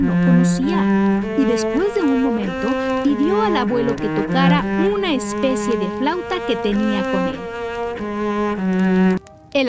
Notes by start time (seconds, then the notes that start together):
0.01 F3
0.62 G3
1.22 A3
1.80 A#3
2.46 C4
3.07 G#3
3.70 C#3
3.98 D#3
4.28 F3
4.60 G3
4.91 G#3
6.12 A#3
6.73 C4
7.34 A#3
7.98 G#3
8.57 F#3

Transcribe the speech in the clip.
no conocía. Y después de un momento pidió al abuelo que tocara una especie de flauta que tenía con él. El